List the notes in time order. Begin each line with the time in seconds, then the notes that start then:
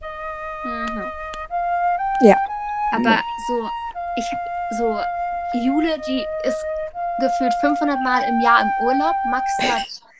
0.00 D#5
1.49 F5
1.97 G5
2.47 G#5
2.94 A#5
3.93 F5
5.91 D#5
6.93 F5
7.89 G5